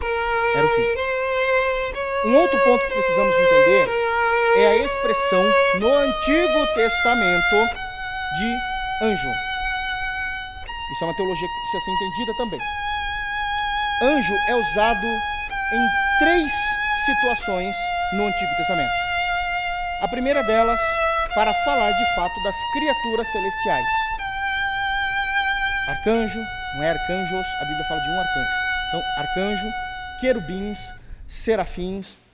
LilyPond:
\new Staff \with { instrumentName = "violin" } { \time 4/4 \tempo 4 = 62 ais'4 c''4 cis''4 c''4 | ais'4 cis''4 dis''4 f''4 | fis''2. ais''4~ | ais''4 gis''2. |
g''4 gis''4 f''2~ | f''4 e''4 f''4 ais''4 | a''4 g''2 fis''4~ | fis''1 | }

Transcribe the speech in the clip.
Era o filho. Um outro ponto que precisamos entender é a expressão no Antigo Testamento de anjo. Isso é uma teologia que precisa ser entendida também. Anjo é usado em três situações no Antigo Testamento. A primeira delas, para falar de fato das criaturas celestiais. Arcanjo, não é arcanjos, a Bíblia fala de um arcanjo. Então, arcanjo, querubins, serafins,